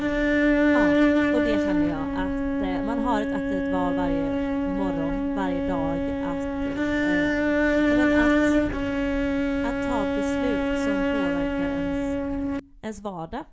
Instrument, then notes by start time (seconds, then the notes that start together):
cello
0.00 D4
1.93 C#4
6.76 D4
8.72 C#4